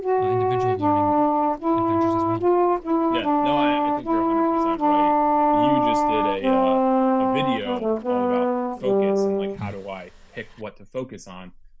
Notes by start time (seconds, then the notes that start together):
0.00 F#4
0.77 D4
1.58 E4
2.38 F4
2.81 E4
3.21 D4
4.02 E4
4.76 D4
6.39 C4
7.62 B3
7.79 A3
8.01 B3
8.77 G3